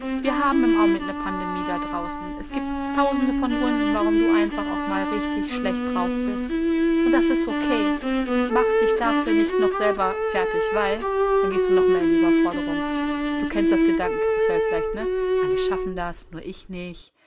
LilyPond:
\new Staff \with { instrumentName = "viola" } { \time 4/4 \tempo 4 = 120 c'8 d'8 e'4 d'2~ | d'4 cis'2 d'4 | e'4 d'2 b4~ | b4 e'2 d'4 |
c'8 b8 a'4 d'8 e'8 fis'8 g'8 | a'2 g'4 fis'4 | e'4 d'2 e'4 | a'2 fis'2 | }